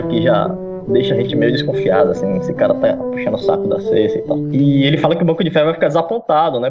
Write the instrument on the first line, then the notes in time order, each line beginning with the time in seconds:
tuba
0.00 E3
0.43 F#3
0.87 G3
1.29 D3
1.70 G3
1.91 A3
2.13 B3
2.56 C4
2.98 B3
3.41 G3
3.83 A3
4.25 D3